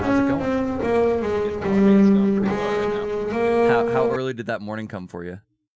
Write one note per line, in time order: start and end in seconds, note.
0.00 0.38 C#4
0.38 0.80 C4
0.82 1.22 A#3
1.22 1.63 G#3
1.64 2.47 G3
2.48 3.32 G#3
3.32 4.15 A#3